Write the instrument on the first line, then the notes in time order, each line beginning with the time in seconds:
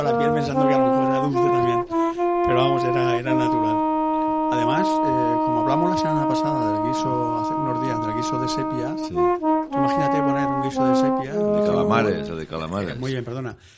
saxophone
0.00 A#3
0.50 C4
1.30 F4
1.87 E4
2.13 F4
3.21 D#4
9.11 F4
9.38 D#4
9.67 C#4
10.72 C4
11.25 G#3